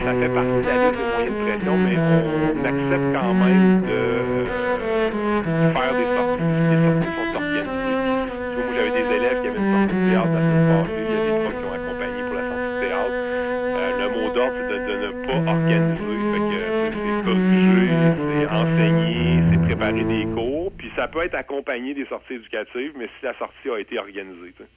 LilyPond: \new Staff \with { instrumentName = "cello" } { \time 4/4 \tempo 4 = 94 b,4 b8 ais8 gis8 fis8 e8 dis8 | cis4 fis4 b,4 b8 a8 | gis8 e8 b4 e4 e'8 d'8 | c'4 b2 g8 fis8 |
e4 a4 b2~ | b1 | e4 gis4 a8 gis8 fis4 | e8 d8 e4 e,4 a,4 | }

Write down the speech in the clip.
ça fait partie de la liste des moyens de pression, mais on accepte quand même de euh, faire des sorties si les sorties sont organisées. Tu vois, moi, j'avais des élèves qui avaient une sortie de théâtre la semaine passée. Il y a des profs qui ont accompagné pour la sortie de théâtre. Euh, le mot d'ordre, c'est de, de ne pas organiser. Fait que, tu sais, c'est corriger, c'est enseigner, c'est préparer des cours. Puis ça peut être accompagné des sorties éducatives, mais si la sortie a été organisée.